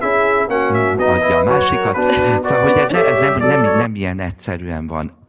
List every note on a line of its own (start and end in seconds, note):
0.00 0.48 C#4
0.00 0.48 E4
0.00 0.49 G#4
0.00 0.48 E5
0.48 0.96 A#3
0.48 0.97 C#4
0.48 1.21 F#4
0.48 0.73 F#5
0.73 0.98 E5
0.98 1.46 B3
0.98 1.21 D#4
0.98 1.46 D#5
1.21 1.45 E4
1.21 1.69 B4
1.47 1.95 F#3
1.47 1.95 F#4
1.47 1.93 C#5
1.71 1.94 A#4
1.93 2.92 B3
1.93 2.43 D4
1.93 2.42 F#4
1.93 2.41 B4
2.42 2.92 F#4
2.42 2.89 B4
2.42 2.92 D5
2.89 3.15 A3
2.89 3.41 G4
2.89 3.37 C#5
2.89 3.39 E5
3.15 3.39 G3
3.39 3.85 F#3
3.39 3.85 A4
3.39 3.63 D5
3.39 3.85 D5
3.64 3.85 C#5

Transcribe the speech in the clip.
adja a másikat. Szóval, hogy ez, ne, ez nem, nem, nem ilyen egyszerűen van.